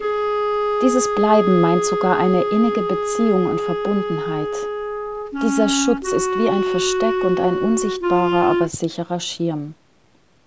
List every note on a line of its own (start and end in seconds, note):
0.00 5.32 G#4
5.32 5.98 C#4
6.02 8.00 F#4
8.00 8.67 F4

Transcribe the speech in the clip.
Dieses Bleiben meint sogar eine innige Beziehung und Verbundenheit. Dieser Schutz ist wie ein Versteck und ein unsichtbarer, aber sicherer Schirm.